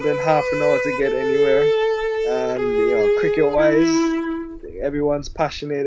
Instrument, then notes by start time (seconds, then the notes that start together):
violin
0.00 B4
1.03 A4
2.57 G#4
3.57 E4